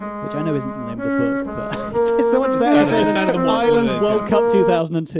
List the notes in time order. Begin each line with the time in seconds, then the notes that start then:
0.00 G#3
0.96 C#4
1.45 G#3
1.92 A#3
2.40 C4
2.64 D4
2.89 D#4
3.35 C4
3.61 A#3
3.85 G#3
4.30 A#3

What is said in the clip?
Which I know isn't the name of the book, but it's so much better, to say than- than better than what- what it Ireland's is, World yeah. Cup 2002.